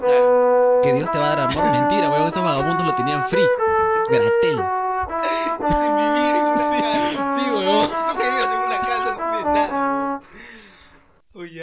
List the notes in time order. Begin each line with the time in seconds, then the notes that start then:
0.00 B3
1.04 E4
1.56 D4
2.31 E4
2.57 F#4
3.32 B4
3.58 A4
4.07 A#4
4.57 F#4
5.08 E4
5.61 D4
7.13 C#4
7.63 D4
7.89 E4
8.15 F#4
9.18 E4
9.43 D4
9.70 C#4